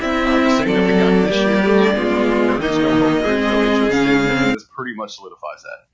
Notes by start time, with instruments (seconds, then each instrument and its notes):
0.00 cello C4, viola C4, violin E4 E5
0.65 cello F#3, violin A4 D5
1.28 cello G3, viola A#3, violin G4
1.65 viola A3
1.94 cello G#3, viola B3, violin F4
2.58 cello D#3, viola A#3, violin D#4 D#5
3.22 cello G#3, viola C4, violin G#4
3.89 cello C#3, viola C#4, violin F5
4.27 viola C4